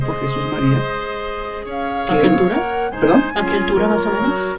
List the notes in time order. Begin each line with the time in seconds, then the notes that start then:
0.00 G#3 G#4 C5 D#5
1.65 C#4 C#5 F5
2.07 C4
2.49 A#3 A#4 F#5
2.90 G#3 D#4 C5 G#5
3.32 C#4 F4 G#4
3.73 A#3 A#4 C#5
4.17 F#3 F#4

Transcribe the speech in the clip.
por Jesús María. ¿A qué altura? Perdón, ¿A qué altura más o menos?